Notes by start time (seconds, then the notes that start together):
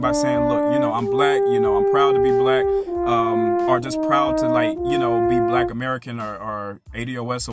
0.00 D4
0.96 G4
2.86 F4
3.83 D#4
4.75 F4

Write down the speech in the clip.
by saying, "Look, you know, I'm black. You know, I'm proud to be black." um, or just proud to like, you know, be black American or, or ADOS or